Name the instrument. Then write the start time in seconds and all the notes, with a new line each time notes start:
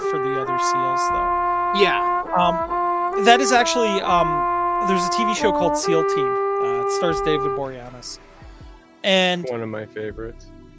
trombone
0.00 G4
0.46 F4
2.26 E4
2.69 F4
3.11 G4
3.58 E4
4.04 F4
5.38 D4
5.82 G4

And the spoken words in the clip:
for the other seals though. yeah, Um, that is actually um, there's a TV show called SEAL Team. Uh, it stars David Boreanaz, and One of my favorites.